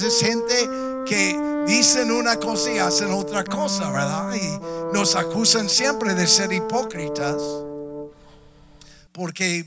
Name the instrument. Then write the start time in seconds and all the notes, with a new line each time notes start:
bassoon
0.00 A#3
0.56 C4
1.13 D4
2.29 D3
3.45 G3
4.59 E3
5.75 A3
6.92 D3